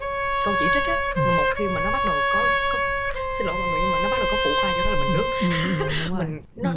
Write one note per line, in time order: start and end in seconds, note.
0.00 1.15 C#5
1.15 1.54 C5
1.55 3.13 C#5
3.14 5.91 C5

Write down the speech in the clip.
câu chỉ trích á ừ. mà một khi mà nó bắt đầu có có xin lỗi mọi người nhưng mà nó bắt đầu có phụ khoa cho đó là mình nước ừ, mình nó ừ.